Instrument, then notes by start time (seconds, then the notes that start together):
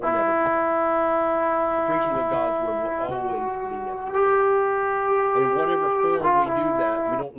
trombone
0.02 E4
3.10 F#4
4.13 G4
6.23 F4
6.47 E4